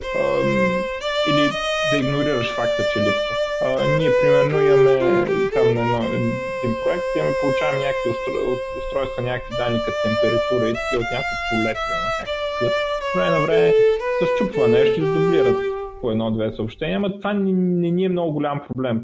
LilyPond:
\new Staff \with { instrumentName = "violin" } { \time 4/4 \tempo 4 = 120 c''2 d''4 dis''4 | d''2.~ d''8 c''8 | b'4 g'4 f'8 g'8 a'8 ais'8 | c''1~ |
c''2. d''4~ | d''4. e''8 f''4. e''8~ | e''8 d''4. cis''4 a'4 | b'4 a'4 g'2 | }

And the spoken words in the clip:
а, или да игнорираш факта, че липсва. А, ние, примерно, имаме там на едно, един проект, имаме, получаваме някакви устро, устройства, някакви данни като температура и такива от някакво поле, примерно, някакъв кър. Време на време се щупва нещо и дублират по едно-две съобщения, но това не, не ни е много голям проблем.